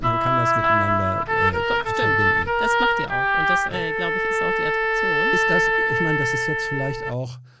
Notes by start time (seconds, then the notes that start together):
0.02 E4
1.27 A4
1.52 A#4
1.84 A4
2.45 A#4
3.08 G4
3.72 A4